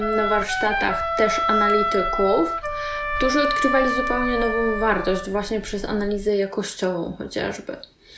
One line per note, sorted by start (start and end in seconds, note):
0.00 0.44 E5
0.47 0.69 F#5
0.69 0.88 G5
0.88 2.62 E5
2.62 5.27 D5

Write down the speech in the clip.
na warsztatach też analityków, którzy odkrywali zupełnie nową wartość właśnie przez analizę jakościową chociażby.